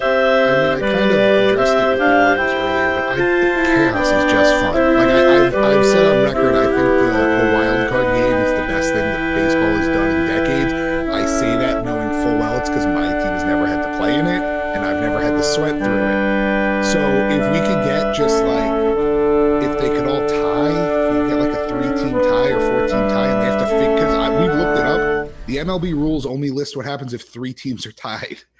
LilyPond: <<
  \new Staff \with { instrumentName = "clarinet" } { \time 4/4 \tempo 4 = 76 e''4 d''4 e''8 f''8 g''4 | a''4 g''4 e''4 d''4 | e''8 fis''2 g''4.~ | g''2 e''4 fis''4~ |
fis''1 | g''2 e''2 | fis''1~ | fis''4 e''2 fis''4 | }
  \new Staff \with { instrumentName = "clarinet" } { \time 4/4 c''4 b'4 c''2~ | c''4 d''4 c''4 b'4 | g'4 c''4 b'2~ | b'2 a'2~ |
a'1 | b'2. a'4~ | a'1 | b'2 a'2 | }
  \new Staff \with { instrumentName = "viola" } { \time 4/4 g'1 | f'8 e'8 d'4 e'8 f'8 g'4 | e'2 dis'4 e'4~ | e'2. d'4~ |
d'1~ | d'2. cis'4 | d'1~ | d'2 cis'4 a4 | }
  \new Staff \with { instrumentName = "bassoon" } { \time 4/4 c'4 g4 c'8 d'8 e'4 | f'4 b4 c'4 g4 | c'8 b8 a4 b4 e4~ | e2 cis'4 d'4~ |
d'2. d4 | g2. a4 | d2 d'4. cis'8 | b8 a8 g4 a4 d4 | }
>>